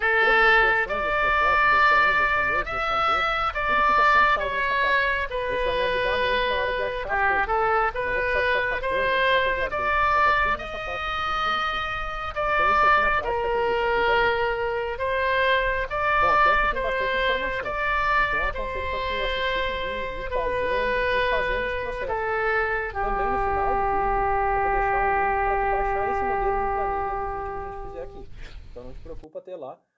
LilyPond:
\new Staff \with { instrumentName = "oboe" } { \time 4/4 \tempo 4 = 68 a'4 d''2 e''4 | d''4 cis''4 b'2 | g'8 a'8 b'4 c''4 d''4 | dis''2 d''4 ais'4~ |
ais'4 c''4 d''4 c''4 | d''4 c''2 b'4~ | b'4 a'4 g'2~ | g'1 | }